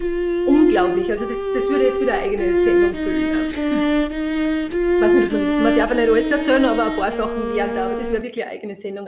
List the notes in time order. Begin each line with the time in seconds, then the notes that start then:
0.00 F4
1.16 G4
2.38 F4
2.93 D#4
3.55 D4
4.10 D#4
4.71 F4
5.29 D4
5.88 D#4
7.06 A#3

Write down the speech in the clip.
Unglaublich. Also das, das würde jetzt wieder eine eigene Sendung füllen. Ja. weiß nicht, ob man das, man darf ja nicht alles erzählen, aber ein paar Sachen wären da, aber das wäre wirklich eine eigene Sendung.